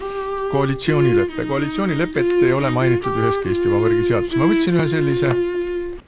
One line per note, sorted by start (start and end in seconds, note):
0.00 0.85 G4
0.86 1.29 F4
1.29 2.14 D#4
2.14 2.56 F4
2.58 2.80 D#4
2.80 3.01 F4
3.02 3.44 G4
3.44 4.30 F4
4.31 4.68 E4
4.68 5.97 F4